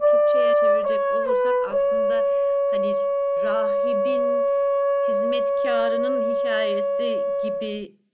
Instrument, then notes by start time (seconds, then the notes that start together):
horn
0.00 D5
0.84 C#5
1.26 B4
1.70 C#5